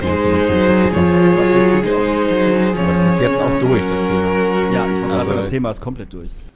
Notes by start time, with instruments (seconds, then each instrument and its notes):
0.00 cello G#3, viola D#4, violin G#4 C5
0.48 cello F#3
0.91 cello F3, viola F4, violin C#5
1.37 cello F#3
1.82 cello G#3, viola D#4, violin C5
2.30 cello F#3
2.73 cello F3, viola C#4, violin C#5
3.20 cello C#3
3.62 cello F#3, violin F#4 A#4